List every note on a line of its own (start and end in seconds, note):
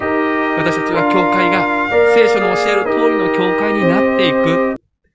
0.00 0.94 D#4
0.00 0.92 G4
0.00 1.89 A#4
0.00 0.95 D#5
0.94 1.89 D4
0.94 1.89 F4
0.94 2.85 F5
1.89 2.85 A#3
1.89 2.38 A#4
1.89 2.85 D5
2.39 2.86 G#4
2.85 3.80 D#4
2.85 4.76 G4
2.85 3.80 A#4
2.85 4.76 D#5
3.80 4.75 C4
3.80 4.75 C5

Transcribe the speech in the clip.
私たちは教会が聖書の教える通りの教会になっていく。